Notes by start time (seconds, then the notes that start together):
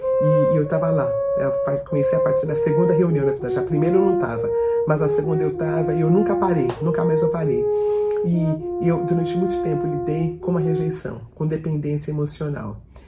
0.00 C5
0.63 C#5
1.88 C5
2.45 A#4
3.07 G#4
3.39 F#4
3.67 F4
4.29 A#4
4.95 G#4
5.22 F#4
5.53 F4
6.77 A#4
7.37 G#4
8.32 D#4
8.59 F4
10.40 F#4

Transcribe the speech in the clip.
E, e eu estava lá. Eu comecei a partir da segunda reunião, na verdade. A primeira eu não estava, mas a segunda eu estava e eu nunca parei, nunca mais eu parei. E, e eu, durante muito tempo, lidei com uma rejeição, com dependência emocional.